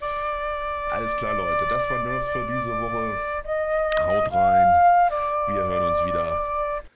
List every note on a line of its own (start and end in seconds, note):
0.00 3.43 D5
3.44 4.29 D#5
4.29 5.10 F5
5.10 6.81 D5